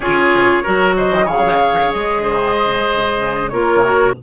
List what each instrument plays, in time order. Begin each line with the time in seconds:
0.00 bassoon C#4, clarinet F4, oboe G#4, flute C#5
0.63 bassoon F#3, clarinet F#4, oboe A#4
0.96 oboe C5, flute D#5
1.25 bassoon C#3, clarinet G#4, oboe C#5, flute F5
1.91 bassoon G#3, flute D#5
2.22 oboe C5
3.49 bassoon A#3, clarinet F4, oboe A#4, flute C#5
3.84 clarinet F#4